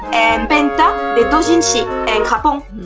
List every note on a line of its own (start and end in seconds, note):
0.00 0.46 G#3
0.00 0.46 D#4
0.00 0.48 C5
0.00 0.48 G#5
0.46 0.93 C#3
0.46 1.61 G#4
0.46 1.84 C#5
0.46 1.86 F5
0.95 1.15 C#4
1.15 1.38 C4
1.43 1.87 A#3
1.61 2.30 F#4
1.84 2.09 C4
1.84 2.07 A4
1.84 2.30 D#5
2.07 2.30 A#3
2.07 2.30 A#4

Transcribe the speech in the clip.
en venta de dojinshi en Japón.